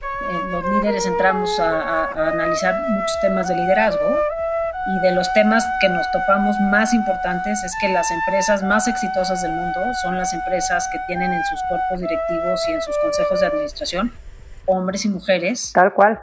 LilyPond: \new Staff \with { instrumentName = "flute" } { \time 4/4 \tempo 4 = 140 cis''4. c''8 ais'4 gis'4 | cis''4 dis''4 e''2 | fis''4 d''4 e''4 fis''4~ | fis''1~ |
fis''2 a''2 | fis''1~ | fis''2 g''4 fis''4 | e''2 d''2 | }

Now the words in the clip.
eh, los líderes entramos a, analizar muchos temas de liderazgo y de los temas que nos topamos más importantes es que las empresas más exitosas del mundo son las empresas que tienen en sus cuerpos directivos y en sus consejos de administración hombres y mujeres Tal cual.